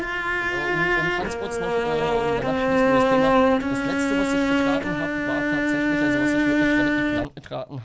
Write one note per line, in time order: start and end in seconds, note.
0.00 1.20 F4
1.25 2.42 A#3
2.42 3.61 C4
3.61 4.81 C#4
4.83 7.23 D4